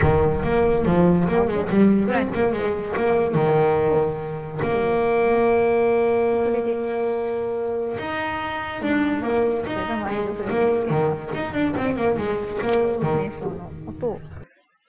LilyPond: \new Staff \with { instrumentName = "double bass" } { \time 4/4 \tempo 4 = 143 dis4 ais4 f4 ais8 gis8 | g4 c'8 ais8 gis4 ais4 | dis2. ais4~ | ais1~ |
ais2. dis'4~ | dis'4 d'4 ais4 dis'4 | gis4 ais4 dis4 dis'8 d'8 | c'8 ais8 gis4 ais4 dis4 | }